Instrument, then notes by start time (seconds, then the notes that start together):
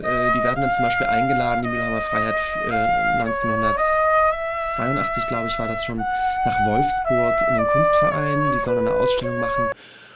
flute
0.02 D#5
0.55 F5
1.63 D#5
2.70 F5
3.25 C#5
3.77 D#5
4.31 E5
5.97 F#5
7.04 E5
7.57 D5
8.11 C#5
8.66 B4
9.22 C#5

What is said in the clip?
Äh, die werden dann zum Beispiel eingeladen, die Mülheimer Freiheit äh, 1982, glaube ich, war das schon, nach Wolfsburg in den Kunstverein. Die sollen eine Ausstellung machen.